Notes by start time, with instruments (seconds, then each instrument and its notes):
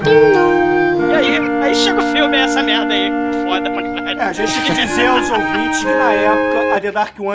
0.00 double bass D#3, clarinet D#4, saxophone A#4, trumpet G5
0.95 double bass A#3, clarinet D4, trumpet F5
4.34 double bass D#4, clarinet D#4, trumpet G5
4.84 double bass D4, clarinet F4, trumpet G#5
5.30 clarinet D#4, double bass D#4, trumpet G5
5.81 double bass G#3, saxophone C5, trumpet G#5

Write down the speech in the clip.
E aí, aí chega o filme, é essa merda aí. Foda pra caralho. É, a gente tem que dizer aos ouvintes que na época a The Dark One